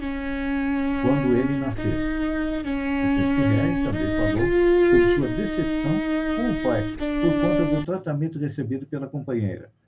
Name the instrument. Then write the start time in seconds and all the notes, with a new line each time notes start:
viola
0.00 C#4
1.77 D#4
2.64 C#4
3.93 D#4
4.38 F4
5.21 D#4
6.99 D4